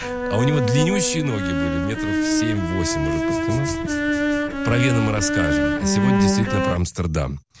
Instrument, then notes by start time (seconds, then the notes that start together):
cello
0.01 B3
1.29 C#4
1.94 D#4
2.57 E4
3.86 D4
4.51 C#4
5.18 D4
5.80 G3
6.45 C4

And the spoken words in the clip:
А у него длиннющие ноги были, метров 7-8 уже под. Про Вену мы расскажем. А сегодня действительно про Амстердам.